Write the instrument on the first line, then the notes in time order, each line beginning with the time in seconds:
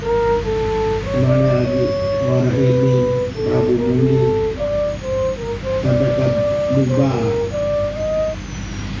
horn
0.02 A#4
0.43 A4
1.03 C#5
1.26 D5
1.63 C#5
2.49 B4
3.34 A4
3.77 A#4
3.95 A4
4.56 D5
5.00 C5
5.37 A#4
5.62 C5
5.83 D5
6.87 C5
7.10 A#4
7.51 D5
7.93 D#5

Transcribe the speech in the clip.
ke mana lagi? Muara ini, Prabu Muni, sampai ke Buba.